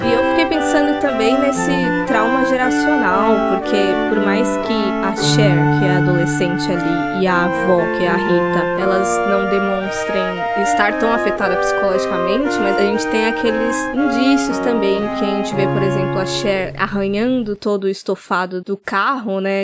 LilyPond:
<<
  \new Staff \with { instrumentName = "clarinet" } { \time 4/4 \tempo 4 = 116 c''4 d''4 e''4 a''4 | g''4 fis''4 e''4 d''4 | e''2 fis''2~ | fis''4 f''4 g''4 a''4~ |
a''4 f''2 g''8 gis''8 | ais''4 gis''4 g''4 dis''4 | f''4 g''4 gis''4 f''4 | dis''2 cis''2 | }
  \new Staff \with { instrumentName = "flute" } { \time 4/4 g'2. a'8 b'8 | c''4 a'4. g'8 fis'4 | b'4 a'2.~ | a'2 c''4. ais'8 |
c''4 d''2 dis''4 | f''4 dis''4 d''4 c''4 | ais'2 c''4 gis'4 | ais'4 gis'2. | }
  \new Staff \with { instrumentName = "clarinet" } { \time 4/4 e'4 d'4 c'4. d'8 | e'4 d'4 cis'4 d'4~ | d'4 cis'4 d'2~ | d'2 e'4 f'4~ |
f'2 ais'2~ | ais'4 dis'8 f'8 g'2 | f'4 dis'2 cis'4~ | cis'4 c'4 f'2 | }
  \new Staff \with { instrumentName = "double bass" } { \time 4/4 c'4 b4 c'4 f4 | c'4 d'4 a4 b8 a8 | g4 a4 d2~ | d4 d'4 c'8 ais8 a8 g8 |
f4 ais2 dis'4~ | dis'8 d'8 c'4 b4 c'4 | d'4 dis'4 c'4 cis'4 | fis4 gis4 cis2 | }
>>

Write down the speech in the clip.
E eu fiquei pensando também nesse trauma geracional, porque por mais que a Cher, que é a adolescente ali, e a avó, que é a Rita, elas não demonstrem estar tão afetada psicologicamente, mas a gente tem aqueles indícios também, que a gente vê, por exemplo, a Cher arranhando todo o estofado do carro, né?